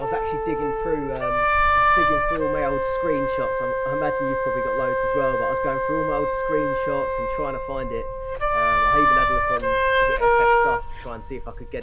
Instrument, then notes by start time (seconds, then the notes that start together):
oboe
0.00 A4
1.19 D5
2.39 C5
8.39 D5
9.61 C5
10.19 A#4